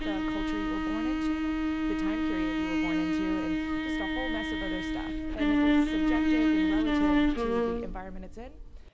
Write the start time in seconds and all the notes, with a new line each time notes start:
0.00 D#4
5.38 D4
5.86 D#4
6.85 D4
7.35 A#3